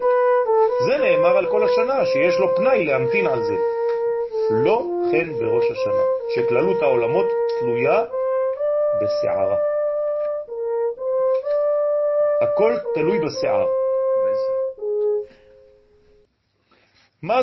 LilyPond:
\new Staff \with { instrumentName = "horn" } { \time 4/4 \tempo 4 = 126 b'4 a'8 b'8 c''4 b'4 | c''2 ais'2~ | ais'4 a'4 f'4 ais'4 | c''4 ais'2.~ |
ais'4 c''4 d''2~ | d''2 ais'4 c''4 | d''2. ais'4 | c''2. gis'4 | }